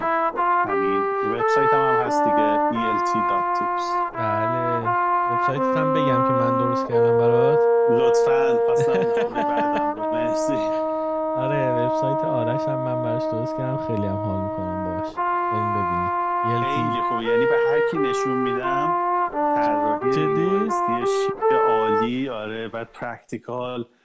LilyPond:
\new Staff \with { instrumentName = "trombone" } { \time 4/4 \tempo 4 = 87 e'8 f'8 g'4 a'4 d'4 | f'2 e'4 f'4 | c'2 ais2~ | ais4. d'4 dis'4.~ |
dis'1~ | dis'2 f'2~ | f'4 ais'4 g'4 f'4 | d'4 g'4 f'8 g'8 a'4 | }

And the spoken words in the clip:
همین. وبسایت هم, هم هست دیگه elt.tips بله. وبسایت هم بگم که من درست کردم برات. لطفا. خواستم جمله بعدم بود. مرسی. آره وبسایت آرش هم من براش درست کردم. خیلی هم حال می‌کنم باهاش برین ببینین. خیلی خوبه یعنی به هر کی نشون میدم طراحی minimalistی شیک عالی آره بعد practical